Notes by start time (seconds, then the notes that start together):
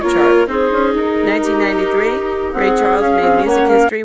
0.00 A#3 F4 A#4 C#5
0.46 C4 D#4 G#4 C5
0.71 C#4
0.94 D#4 A#4
1.42 G4
2.52 C4 G#4 F#5
2.99 C#4 F5
3.20 C4
3.44 A#3 C#5 F#5
3.68 A#4 F5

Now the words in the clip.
chart. 1993, Ray Charles made music history